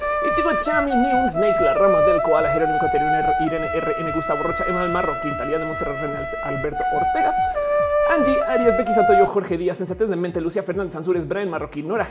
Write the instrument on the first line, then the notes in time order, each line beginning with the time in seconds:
flute
0.00 D5
0.65 E5
0.88 F#5
1.33 E5
1.75 D5
2.18 E5
2.59 F#5
3.45 E5
6.69 F#5
7.54 D5
8.40 E5
8.84 F5